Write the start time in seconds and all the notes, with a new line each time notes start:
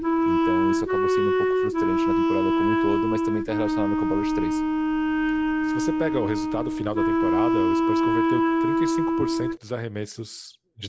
0.00 E4
0.85 F#4
1.71 E4
3.46 D#4
6.92 E4